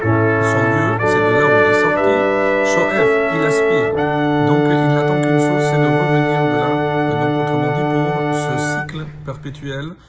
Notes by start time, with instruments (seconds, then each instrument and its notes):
0.00 tuba A2, trombone C#4, horn E4, trumpet A4
0.98 tuba F#3, trombone D4, horn A4, trumpet D5
1.95 tuba G3, horn B4, trumpet E5
2.94 tuba A3, trombone C#4, horn A4
3.93 tuba D3, trombone D4, trumpet F#5